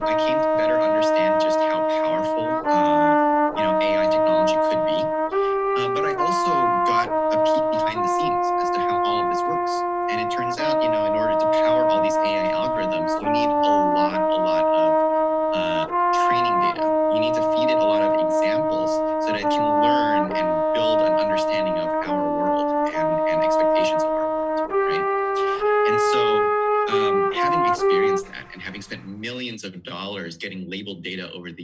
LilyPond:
\new Staff \with { instrumentName = "trombone" } { \time 4/4 \tempo 4 = 68 dis'2. d'4 | dis'2 g'4 f'4 | dis'4 f'2. | dis'2. d'4 |
dis'2 f'4 dis'4~ | dis'2 d'4 dis'4~ | dis'4 d'4 dis'2 | g'4 gis'4. g'8 f'8 g'8 | }